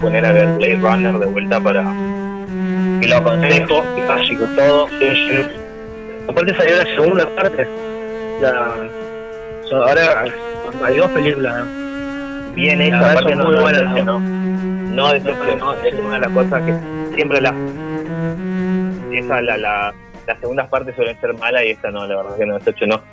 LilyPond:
\new Staff \with { instrumentName = "cello" } { \time 4/4 \tempo 4 = 98 e4 fis4 g2 | fis4 e4 b4 cis'4 | d'4 a2.~ | a1~ |
a8 ais4 c'4 cis'4.~ | cis'8 f4 fis2~ fis8~ | fis4 b8 ais8 gis8 fis8 e8 dis8 | cis4 dis8 e8 fis4 b,4 | }